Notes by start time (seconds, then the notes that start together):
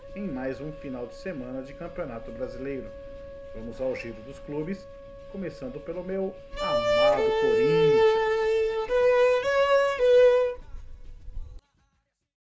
0.00 C#5
6.57 D5
7.16 A4
8.88 B4
9.43 C#5
9.98 B4